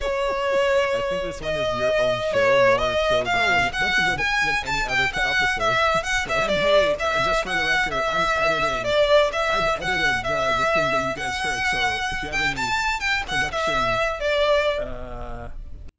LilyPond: \new Staff \with { instrumentName = "violin" } { \time 4/4 \tempo 4 = 129 cis''2. dis''4~ | dis''4 cis''4 dis''4 f''4 | fis''4 gis''4 a''8 g''8 fis''4 | e''4 fis''8 e''8 d''4 e''4 |
fis''4 e''2 d''4 | e''4 fis''4 e''2 | fis''2~ fis''8 g''8 a''4 | g''8 fis''8 e''4. d''4. | }